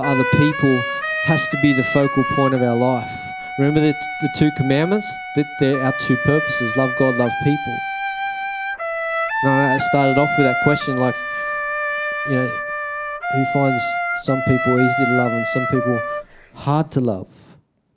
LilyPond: \new Staff \with { instrumentName = "trumpet" } { \time 4/4 \tempo 4 = 118 b'4 cis''4 dis''4 e''4 | cis''4 fis''2.~ | fis''2.~ fis''16 d''8.~ | d''2~ d''16 g''4.~ g''16~ |
g''4~ g''16 e''4 a''4 f''8.~ | f''4~ f''16 d''2~ d''8.~ | d''2 f''2 | e''4 f''4 e''4 d''4 | }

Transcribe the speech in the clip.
other people has to be the focal point of our life. Remember the, the two commandments? That they're our two purposes love God, love people. And I started off with that question like, you know, who finds some people easy to love and some people hard to love?